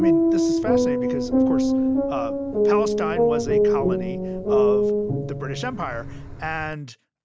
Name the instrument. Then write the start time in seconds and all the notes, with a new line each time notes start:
tuba
0.00 E4
0.66 B3
1.31 C4
1.94 C#4
2.53 G#3
3.15 A#3
3.49 G#3
3.83 F#3
4.44 G#3
5.09 C#3